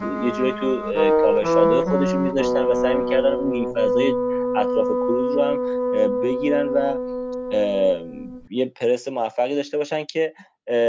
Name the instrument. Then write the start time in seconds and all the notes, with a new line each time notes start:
bassoon
0.00 G#3
0.94 D#3
1.42 E3
1.85 F#3
2.36 B2
3.73 B3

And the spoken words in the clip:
یه جوری تو کاور شادو خودشون میذاشتن و سعی می‌کردن اون نیم فضای اطراف کروز رو هم بگیرن و یه پرس موفقی داشته باشن که